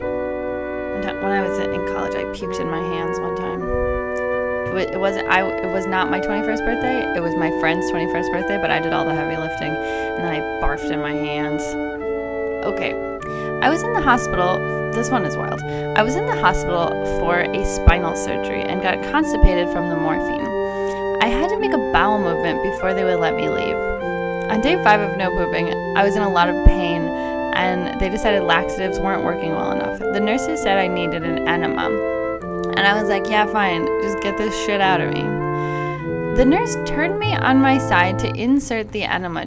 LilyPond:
<<
  \new Staff \with { instrumentName = "trumpet" } { \time 4/4 \tempo 4 = 50 b'2 cis''4 d''4 | e''4 fis''8 g''8 a''4 g''4~ | g''4 fis''4 e''4 d''4~ | d''4 fis''4 g''2 |
a''4 ais''4 a''4 f''4 | g''4 a''2 g''4~ | g''4 f''4 e''4 d''4 | c''4 b'8 c''8 b'4 a'4 | }
  \new Staff \with { instrumentName = "horn" } { \time 4/4 fis'4 b'4 ais'4 b'4 | a'2 b'2 | a'2~ a'8 g'8 fis'4~ | fis'4 a'4 b'2 |
d''2 c''2~ | c''2 d''4. c''8 | b'4 a'4 g'8 c''8 a'4~ | a'2 gis'4 e'4 | }
  \new Staff \with { instrumentName = "horn" } { \time 4/4 d'2 fis'2 | e'4 d'8 e'8 fis'4 e'4~ | e'4 d'4 cis'4 a4~ | a4 d'2. |
f'4 g'2 a'4 | ais'4 a'8 g'8 f'8 e'8 d'4 | e'8 d'8 c'8 d'8 e'4 f'4 | e'4 f'4 b8 d'8 c'4 | }
  \new Staff \with { instrumentName = "tuba" } { \time 4/4 b4 g4 fis4 b4 | cis'4 d'4 dis'4 e'4 | cis'4 d'4 a4 d4~ | d2 g2 |
d'4 g4 c'8 ais8 a8 g8 | f8 e8 f4 d'8 c'8 b8 a8 | g4 a8 b8 c'8 a8 f8 g8 | a4 d4 e4 a,4 | }
>>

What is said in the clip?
When I was in college, I puked in my hands one time. It wasn't. I. It was not my 21st birthday. It was my friend's 21st birthday, but I did all the heavy lifting, and then I barfed in my hands. Okay, I was in the hospital. This one is wild. I was in the hospital for a spinal surgery and got constipated from the morphine. I had to make a bowel movement before they would let me leave. On day five of no pooping, I was in a lot of pain, and they decided laxatives weren't working well enough. The nurses said I needed an enema. And I was like, yeah, fine, just get this shit out of me. The nurse turned me on my side to insert the enema